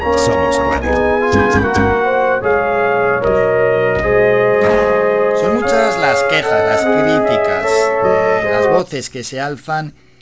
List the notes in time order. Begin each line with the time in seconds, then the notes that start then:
0.00 A#3 C#4 C#5 A#5
0.81 B3 D#4 G#4 G#5
1.20 F4
1.61 A#3 F#4 A#4 F#5
2.04 C5
2.41 G#3 G#4 C#5 F5
3.21 F#3 A#4 D#5
4.02 G#3 G#4 C5
5.61 C#4 C#5 F5
6.41 A4 D#5 F#5
6.82 C4 G#4
7.22 C#4 E5
7.61 A3 A4 C#5
8.02 F#3 D#5
8.41 G#3 G#4 C5
8.63 F#4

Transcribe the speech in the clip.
somos radio. Son muchas las quejas, las críticas, eh, las voces que se alzan